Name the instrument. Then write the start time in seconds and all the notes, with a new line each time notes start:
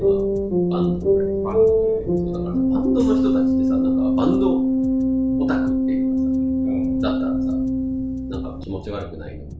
tuba
0.00 G3
0.49 F3
1.04 G3
1.52 A3
2.06 F3
2.52 C4